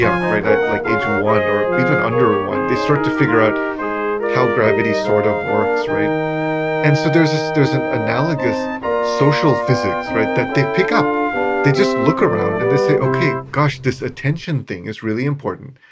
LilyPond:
<<
  \new Staff \with { instrumentName = "trumpet" } { \time 4/4 \tempo 4 = 143 gis''4 fis''4 f''4 dis''4 | f''4 cis''4 c''4 ais'4~ | ais'4 c''4 d''4 dis''4 | f''2 g''2~ |
g''1 | a''4 ais''2 g''4~ | g''2 f''2 | e''4 d''2 c''4 | }
  \new Staff \with { instrumentName = "horn" } { \time 4/4 cis''8 c''8 ais'4 gis'8 ais'8 c''4~ | c''4 ais'4 dis'2~ | dis'2 f'4 ais'4 | c''4 ais'2.~ |
ais'1 | c''4 d''2. | c''8 ais'8 a'2 g'4~ | g'4 a'4 g'2 | }
  \new Staff \with { instrumentName = "trombone" } { \time 4/4 f'8 dis'8 cis'8 dis'8 f'8 fis'8 gis'4~ | gis'4. g'8 gis'4. g'16 f'16 | g'4 gis'4 ais'4 dis'4~ | dis'4 d'4 dis'2~ |
dis'1~ | dis'4 f'2. | dis'4 e'4 f'4 d'4 | c'4. b16 a16 b4 e'4 | }
  \new Staff \with { instrumentName = "tuba" } { \time 4/4 f4 ais4 cis'4 gis4 | f4 ais4 c'8 cis'8 dis'4~ | dis'4 gis2 g4 | gis4 ais4 dis2~ |
dis2 dis'4 cis'4 | c'4 ais2 b4 | c'4 cis'4 d'4 b4 | c'4 f4 g4 c4 | }
>>